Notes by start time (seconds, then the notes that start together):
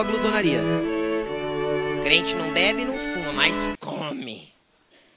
0.00 G#3 B3 B4 E5
0.41 E3 E4 G#4 D5
0.83 A3 A4 C#5
1.24 D3 F#4 D5
2.08 A3 C#4 E5
2.92 D4 F#5
3.32 G#3 B4 E5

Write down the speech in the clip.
a glutonaria. Crente não bebe e não fuma, mas come.